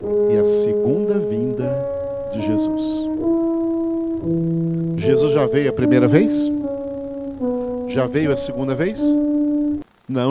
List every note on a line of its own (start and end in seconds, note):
0.01 1.59 G#3
1.59 2.38 C#4
2.38 3.18 D#4
3.21 4.21 E4
4.22 5.01 E3
5.01 5.80 A3
5.80 6.60 D4
6.60 7.40 C#4
7.40 8.20 B3
8.22 8.97 C#4
8.97 9.77 D4